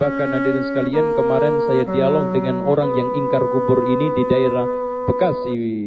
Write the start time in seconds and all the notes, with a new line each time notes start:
0.00 C#4
0.92 A#3
1.85 F#3
2.79 B3